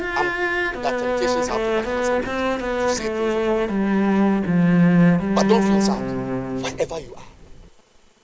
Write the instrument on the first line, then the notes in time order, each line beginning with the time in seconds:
cello
0.00 F4
0.74 B3
1.49 A3
1.84 B3
2.26 C4
2.59 B3
2.97 A3
3.68 G3
4.46 F3
5.19 G3
5.95 C3